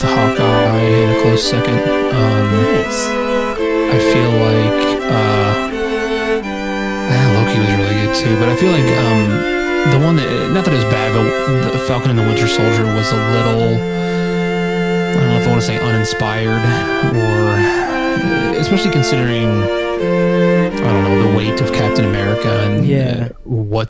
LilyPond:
<<
  \new Staff \with { instrumentName = "violin" } { \time 4/4 \tempo 4 = 84 e''8 d''8 c''4 d''4 e''4~ | e''4 c''4 d''4 e''4 | fis''4 g''2. | a''4 f''4 e''2~ |
e''4 f''4 e''4 f''4~ | f''2. g''4 | a''4 g''4 f''4 d''4 | c''4 ais'4 c''4 d''4 | }
  \new Staff \with { instrumentName = "violin" } { \time 4/4 g'4 a'4 g'4. a'8 | b'4 a'4. g'4. | a'4 b'2 c''4~ | c''4. b'8 c''2~ |
c''4 gis'8 ais'8 c''2~ | c''1~ | c''2.~ c''8 ais'8 | a'4 g'4 f'2 | }
  \new Staff \with { instrumentName = "viola" } { \time 4/4 c'8 d'8 e'4 d'4 c'4 | b4 e'4 d'4 c'4~ | c'4 d'2 e'4~ | e'4 f'4 g'2~ |
g'4 f'4 g'4 a'4~ | a'2. g'4 | f'4 e'4 f'2~ | f'8. dis'16 d'4 c'4 ais4 | }
  \new Staff \with { instrumentName = "cello" } { \time 4/4 c'8 b8 a4 b4 c'4 | gis4 a4 b4 c'4 | a4 g2 c'8 b8 | a4 d'4 c'2~ |
c'4 cis'4 c'4 f4~ | f2 f'4 e'4 | f'4 c'8 ais8 a4 ais4 | f4 g4 a4 ais4 | }
>>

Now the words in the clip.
Hawkeye in a close second. Um, nice. I feel like uh ah, Loki was really good too, but I feel like Yeah. um the one that not that it was bad, but the Falcon and the Winter Soldier was a little I don't know if I want to say uninspired or especially considering I don't know the weight of Captain America and Yeah. uh, what